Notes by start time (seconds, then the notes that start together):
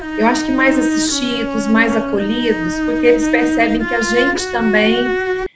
0.00 D#4
1.10 C#4
2.18 D#4
3.80 F4
4.37 F#4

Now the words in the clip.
eu acho que mais assistidos, mais acolhidos, porque eles percebem que a gente também